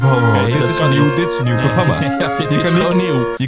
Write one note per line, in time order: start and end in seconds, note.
0.00 0.49 A#3
0.00 0.46 C#4
0.00 0.46 F4
0.00 0.49 A#4
0.48 0.94 A3
0.48 1.44 F4
0.48 0.97 C5
0.48 1.21 C5
0.94 1.43 A#3
0.94 1.42 C#5
1.21 1.44 A#4
1.42 1.92 C4
1.42 1.94 D#4
1.42 2.17 G#4
1.42 1.90 D#5
1.92 2.40 C#4
1.92 2.18 C#4
1.92 2.44 F5
2.18 2.64 G#4
2.18 2.43 C#5
2.40 2.88 G#3
2.40 2.91 C5
2.40 2.92 D#5
2.64 2.88 F#4
2.89 3.37 A#3
2.89 3.37 F4
2.89 3.37 A#4
2.89 3.37 C#5